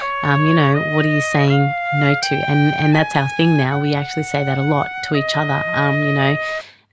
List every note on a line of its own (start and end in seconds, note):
0.00 0.73 C#5
0.73 1.46 D#5
1.49 2.22 F5
2.22 2.92 G5
2.92 3.65 G#5
3.70 5.14 F#5
5.14 6.60 D#5